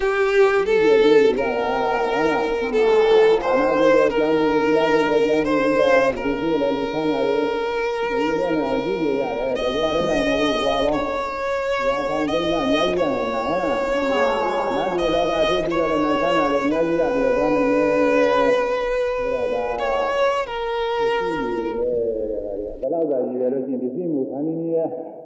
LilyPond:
\new Staff \with { instrumentName = "violin" } { \time 4/4 \tempo 4 = 88 g'4 a'4 ais'2 | a'4 c''4 ais'2 | c''4 ais'2.~ | ais'2 dis''2 |
cis''2 dis''4 cis''4~ | cis''2 dis''4 cis''4~ | cis''8 b'2.~ b'8~ | b'4 cis''4 ais'2 | }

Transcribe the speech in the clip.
အကြီးအကျယ်ကျိုးတွေရတာဟုတ်လားမှန်ပါဗျာဒါနကုသိုလ်အကြောင်းပြုပြီးသီလကုသိုလ်အကြောင်းပြုပြီးတော့လူဖြစ်လည်းလူချမ်းသာတယ်မရင်မရနိုင်အောင်ကြီးကျယ်ရတယ်တဘွားတည်းတော့မဟုတ်ဘူးဘွားပေါင်းရာထောင်သိန်းသားအများကြီးရနိုင်တာဟုတ်လားမှန်ပါဗျာနတ်ပြည်လောကဖြစ်ပြီးတော့လည်းနာချမ်းသာတယ်အများကြီးရပြီးတော့သွားနိုင်တယ်ဒါတော့ဒါပစ္စည်းမူတွေပဲတဲ့ဒါတွေကဒါတော့သာရည်ရလို့ရှိရင်ပစ္စည်းမူခံနေနေရဲ့